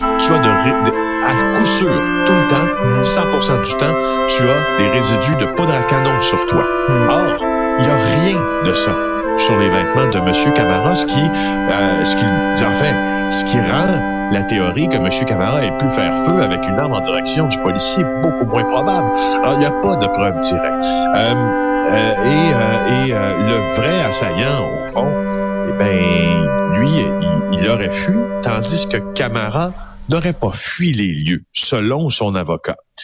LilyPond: <<
  \new Staff \with { instrumentName = "flute" } { \time 4/4 \tempo 4 = 65 a'4 c''4 d''2 | e''2 c''4 d''4 | e''4 d''4 c''8 b'8 fis''4 | g''1 |
e''1 | g''4. f''8 e''8 f''8 g''4~ | g''4 e''2 d''4~ | d''1 | }
  \new Staff \with { instrumentName = "oboe" } { \time 4/4 e'4 a'4 c''4 b'4 | c''2 a'4 b'4 | a'4 b'4 a'4 c''4 | b'1 |
g'1~ | g'1 | b'4 c''2 b'4~ | b'1 | }
  \new Staff \with { instrumentName = "clarinet" } { \time 4/4 c'4 e'4 d'4 g'4~ | g'2 f'2 | e'2. d'4~ | d'1 |
c'1 | d'2 c'4 d'4 | g'1~ | g'1 | }
  \new Staff \with { instrumentName = "bassoon" } { \time 4/4 a4. g8 f4 g4 | c'4 c4 f'4 e'8 d'8 | c'4 gis4 a4 d4 | g1 |
c2. c'4 | b2 c'4 b4 | g4 c'4 c4 g4~ | g1 | }
>>